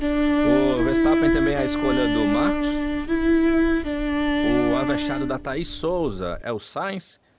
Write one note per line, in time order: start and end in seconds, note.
0.00 0.76 D4
0.76 1.53 E4
1.56 3.07 D4
3.07 3.84 E4
3.84 5.38 D4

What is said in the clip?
O Verstappen também é a escolha do Marcos. O avexado da Thaís Souza é o Sainz,